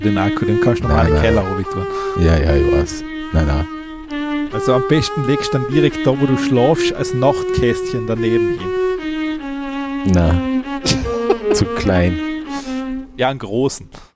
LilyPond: \new Staff \with { instrumentName = "viola" } { \time 4/4 \tempo 4 = 147 dis'4 f'4 g'8 a'8 ais'8 gis'8 | g'2 f'4 dis'4~ | dis'2 d'4 g'4 | gis'2 f'8 dis'8 cis'4 |
dis'8 f'8 fis'2. | f'4 fis'4 dis'4 cis'4~ | cis'4 c'4 cis'8 c'8 ais4 | gis8 ais8 c'16 cis'16 dis'4 cis'8 c'4 | }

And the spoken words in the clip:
den Akku, den kannst du normal in den. Keller tun. Ja, ja, ich weiß. Nein, nein. Also am besten legst du dann direkt da, wo du schlafst, als Nachtkästchen daneben hin. Na. Zu klein. Ja, einen großen.